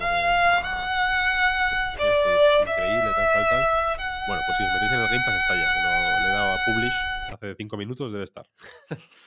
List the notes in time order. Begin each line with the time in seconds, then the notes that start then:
0.00 F5
0.62 F#5
1.98 D5
2.66 E5
3.97 F#5